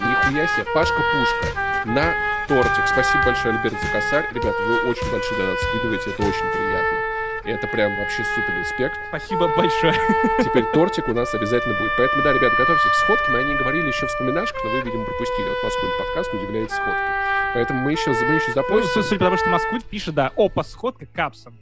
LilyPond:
\new Staff \with { instrumentName = "oboe" } { \time 4/4 \tempo 4 = 97 g'8 gis'8 ais'4. g'8 gis'4 | g'2 gis'4 ais'4 | b'2 a'2 | gis'2. a'4~ |
a'2 d''2~ | d''2.~ d''8 c''8 | b'2. g'4~ | g'4 a'4 b'4 a'4 | }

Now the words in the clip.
Нихуя себе. Пашка-пушка. На тортик. Спасибо большое, Альберт, за косарь. Ребята, вы очень большой донат скидываете, это очень приятно. И это прям вообще супер респект. Спасибо большое. Теперь тортик у нас обязательно будет. Поэтому, да, ребята, готовьтесь к сходке. Мы о ней говорили еще в вспоминашках, но вы, видимо, пропустили. Вот Москвуль подкаст удивляет сходки. Поэтому мы еще, мы еще Ну, запостим. судя по тому, что Москвуль пишет, да, опа, сходка капсом.